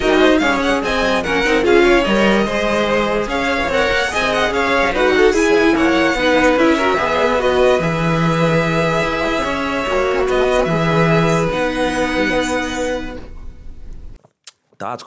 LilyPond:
<<
  \new Staff \with { instrumentName = "violin" } { \time 4/4 \tempo 4 = 146 dis''4 f''8 fis''8 gis''4 fis''4 | f''4 dis''2. | f''4 fis''4 gis''8 fis''8 f''4 | fis''4 gis''4 fis''2 |
e''2 dis''4 e''4~ | e''1~ | e''4 dis''4 e''2 | fis''1 | }
  \new Staff \with { instrumentName = "violin" } { \time 4/4 ais'8 c''8 cis''4 dis''4 ais'4 | gis'8 cis''4. c''2 | cis''2 dis''4 cis''4 | b'8 a'8 gis'4 cis''4 b'4~ |
b'8 ais'8 b'2.~ | b'2. cis''4~ | cis''4 b'2.~ | b'1 | }
  \new Staff \with { instrumentName = "viola" } { \time 4/4 fis'4 gis'2 cis'8 dis'8 | f'4 ais'4 gis'2~ | gis'4 ais'4 gis'2 | fis'4 e'2 dis'4 |
e'8 fis'8 gis'4 fis'4 gis'4~ | gis'1 | fis'2 gis'2 | dis'1 | }
  \new Staff \with { instrumentName = "cello" } { \time 4/4 dis'4 cis'4 c'4 ais8 c'8 | cis'4 g4 gis2 | cis'4 c'8 ais8 c'4 cis'4 | dis'4 e'4 ais4 b4 |
cis'4 b2 e4~ | e2 e'4 cis'4 | ais4 b4 e2 | b1 | }
>>